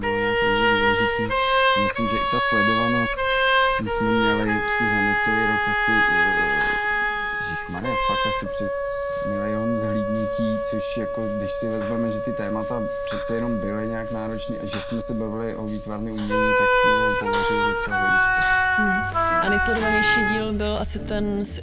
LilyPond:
\new Staff \with { instrumentName = "oboe" } { \time 4/4 \tempo 4 = 94 ais'2 c''4 cis''4~ | cis''4 c''4 ais'4 gis'4~ | gis'1~ | gis'16 c''4 cis''2~ cis''8.~ |
cis''1~ | cis''1~ | cis''4. b'4. ais'4 | fis'2 e'8 fis'8 gis'4 | }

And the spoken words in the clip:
bylo nějak pro něj důležitý. A myslím, že i ta sledovanost, my jsme měli prostě za necelý rok asi Maria, fakt asi přes milion zhlídnutí, což jako, když si vezmeme, že ty témata přece jenom byly nějak náročné a že jsme se bavili o výtvarné umění, tak no, považuji docela za úspěch. Hmm. A nejsledovanější díl byl asi ten s